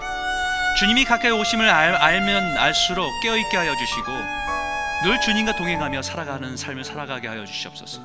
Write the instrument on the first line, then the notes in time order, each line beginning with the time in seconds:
violin
0.00 F#5
1.03 F5
3.01 A#5
4.04 G#5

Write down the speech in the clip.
주님이 가까이 오심을 알, 알면 알수록 깨어 있게 하여 주시고 늘 주님과 동행하며 살아가는 삶을 살아가게 하여 주시옵소서.